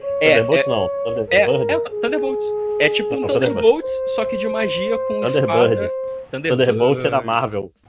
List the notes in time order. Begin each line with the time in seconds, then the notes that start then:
0.00 C#5
1.27 A#4
1.88 G#4
3.43 A#4
3.80 C5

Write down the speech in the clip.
É, Thunderbolt é- não, É, Thunderbird. é Thunderbolts. É tipo um Thunderbird. só que de magia com Thunderbird. espada. Thunderbolt é da Marvel.